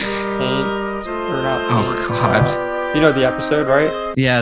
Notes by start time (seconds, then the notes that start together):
0.00 G3 G4 A#4 D#5
1.04 A3 F4 C5
2.07 B3 G4 D5
3.11 C4 D#4 D#5
3.63 G#4 C5